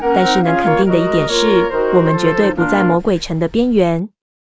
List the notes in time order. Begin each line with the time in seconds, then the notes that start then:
0.00 A#3 C#4 A#4 F#5
0.21 C4 D#4
0.42 C#4 F4 G#4 F5
0.64 A#3 C#5
0.85 F#3 F#4 A#4 D#5
1.04 G#3
1.27 A#3 F4 C#5
1.69 D#3 F#4 C5
2.11 F3 F4 A4
2.36 D#4
2.53 A#2 D4 F4 A#4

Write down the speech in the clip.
但是能肯定的一点是，我们绝对不在魔鬼城的边缘。